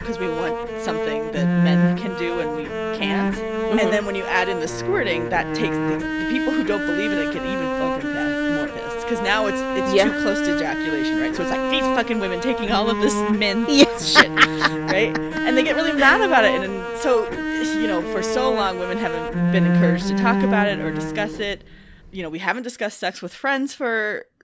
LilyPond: \new Staff \with { instrumentName = "cello" } { \time 4/4 \tempo 4 = 90 ais4 a4 f4 ais4 | a8 g8 a4 ais4 ais,4 | dis4 dis'4 d'4 c'4 | d'4 ais4 c'4 d'4 |
dis'4 c'4 ais4 gis4 | ais4 dis2 dis'8 d'8 | c'4 ais4 dis'4 a4 | ais4 f4 g4 dis4 | }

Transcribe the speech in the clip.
because we want something that men can do and we can't Mhm. and then when you add in the squirting that takes the the people who don't believe in it get even fucking pa- more pissed because now it's it's Yeah. too close to ejaculation right so it's like these fucking women taking all of this men Yeah. shit right and they get really mad about it and, and so you know for so long women haven't been encouraged to talk about it or discuss it you know we haven't discussed sex with friends for